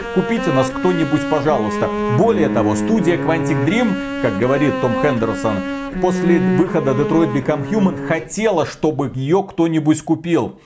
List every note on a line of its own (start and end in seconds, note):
0.00 0.36 A#3
0.36 0.70 C4
0.70 1.44 C#4
1.48 2.22 G#3
2.22 2.96 G#2
2.98 3.68 C#3
3.68 4.42 C#4
4.43 5.18 C4
5.18 5.92 C#4
5.94 6.66 F#3
6.66 7.40 G#3
7.42 8.16 C#3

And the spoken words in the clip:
Купите нас кто-нибудь, пожалуйста. Более того, студия Quantic Dream, как говорит Том Хендерсон, после выхода Detroit Become Human хотела, чтобы ее кто-нибудь купил.